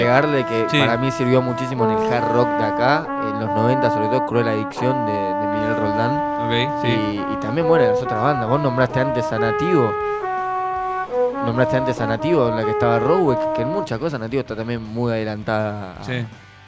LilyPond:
\new Staff \with { instrumentName = "trombone" } { \time 4/4 \tempo 4 = 138 e'1 | a4 d'2 cis'4 | d'2 cis'4 d'4~ | d'1~ |
d'8 cis'4 b4 fis'4 e'8~ | e'8 dis'4 gis'2 fis'8~ | fis'4. b8 cis'8 dis'4 cis'8 | dis'4 gis'4. dis'4. | }